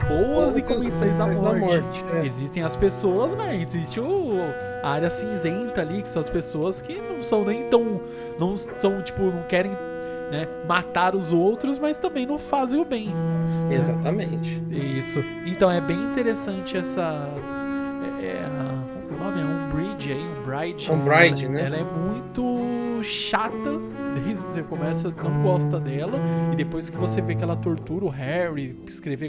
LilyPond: \new Staff \with { instrumentName = "double bass" } { \time 4/4 \tempo 4 = 69 b4 e4 fis4 b,4~ | b,4 b2. | ais2 b2~ | b2. e4~ |
e4 e'4 cis'4 c'4 | cis'4 c'4 cis'4 gis4 | cis4 fis4 gis4 a8 cis'8 | fis8 e8 d4 e4 a,4 | }